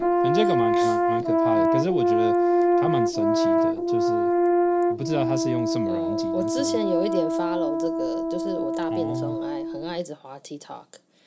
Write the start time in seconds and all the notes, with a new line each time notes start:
0.00 F4
1.24 E4
1.88 F4
3.13 E4
3.77 F4
4.98 E4